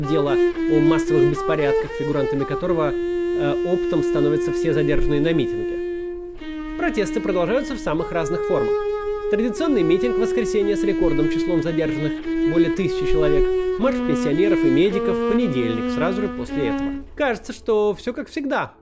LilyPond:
\new Staff \with { instrumentName = "viola" } { \time 4/4 \tempo 4 = 113 g'8 f'8 e'4 f'8 g'8 a'8 ais'8 | a'8 g'8 f'2.~ | f'1 | dis'2. gis'4~ |
gis'2 fis'2 | e'2 dis'4 e'4 | fis'2 b4 e'4 | ais4 b2 cis'4 | }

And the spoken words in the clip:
дела о массовых беспорядках, фигурантами которого э, оптом становятся все задержанные на митинге. Протесты продолжаются в самых разных формах. Традиционный митинг в воскресенье с рекордным числом задержанных, более тысячи человек, марш пенсионеров и медиков в понедельник, сразу же после этого. Кажется, что все как всегда.